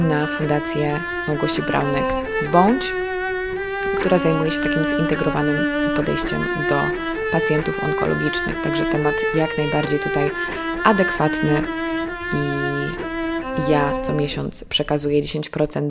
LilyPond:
\new Staff \with { instrumentName = "cello" } { \time 4/4 \tempo 4 = 134 c'8 d'8 e'4 f'4 e'8 d'8 | c'4 a'8 g'8 fis'2 | g'4 cis'4 d'4. cis'8 | d'4. e'8 f'4. e'8 |
a'4 g'4 f'4 e'4 | a'4 ais'4 g'4 f'8 e'8 | f'4 dis'4 e'4 f'4~ | f'4 e'4 c'2 | }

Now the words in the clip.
na Fundację Małgosi Braunek Bądź która zajmuje się takim zintegrowanym podejściem do pacjentów onkologicznych. Także temat jak najbardziej tutaj adekwatny i ja co miesiąc przekazuję 10%